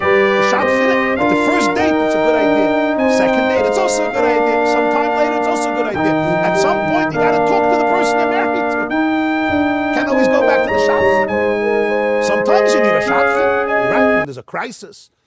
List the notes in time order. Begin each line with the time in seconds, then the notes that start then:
0.00 G3 G4 B4 D5
0.59 C4 C5 D#5
1.16 D4 F4 A#4 F5
1.76 D#4 G5
2.37 D4
2.96 C4 C5 G#5
3.27 G5
3.56 G#3 F5
4.13 A#3 D4 A#4
5.94 D#3 D#4 G5
6.25 F3
6.53 G3
6.82 D#3
7.13 A#3 D4 F5
8.89 D#4 G5
9.49 D4
10.09 C4 C5 G#5
10.38 A#3 G5
10.67 G#3 C#5 A#5
10.99 G3
11.27 G#3 C5 G#5
11.62 A#4
11.87 C5
12.47 G#4 D#5
13.05 C#4 C#5 F5
13.35 F#5
13.66 D#5 G#5
13.94 C4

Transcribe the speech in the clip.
The Shadchan, at the first date, it's a good idea. Second date, it's also a good idea. Sometime later, it's also a good idea. At some point, you got to talk to the person you're married to. Can't always go back to the shadchan. Sometimes you need a shadchan. You're right. When there's a crisis,